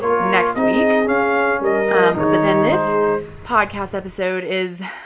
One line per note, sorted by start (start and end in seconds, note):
0.00 0.55 A#3
0.00 0.56 F4
0.00 0.54 A#4
0.00 0.54 C#5
0.54 1.08 C4
0.54 1.05 D#4
0.54 1.60 G#4
0.54 1.07 D#5
1.05 1.85 C#4
1.05 1.60 C#4
1.05 1.61 F5
1.60 2.14 G3
1.60 2.14 A#4
1.60 2.17 D#5
1.90 2.13 A#3
2.13 2.68 D#3
2.13 3.20 D#4
2.13 2.43 G#4
2.13 2.71 C#5
2.44 2.69 G4
2.68 3.22 G#3
2.68 3.22 G#4
2.68 3.24 C5